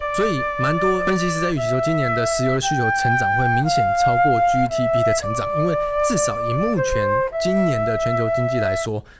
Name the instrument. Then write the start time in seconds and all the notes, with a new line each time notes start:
flute
0.00 D5
1.55 E5
2.61 G5
3.64 F5
4.69 E5
5.21 D5
6.77 C5
7.31 E5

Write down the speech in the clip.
所以，蛮多分析师在预期说，今年的石油的需求成长会明显超过 GTP 的成长，因为至少以目前今年的全球经济来说，